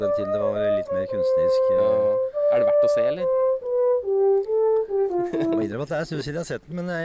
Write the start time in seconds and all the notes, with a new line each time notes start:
0.00 D5
0.20 D#5
0.41 C#5
0.53 D#5
0.85 C#5
1.07 C5
2.33 D5
3.17 C5
3.61 B4
4.03 G4
4.45 A4
4.88 G4
5.09 F4
5.30 E4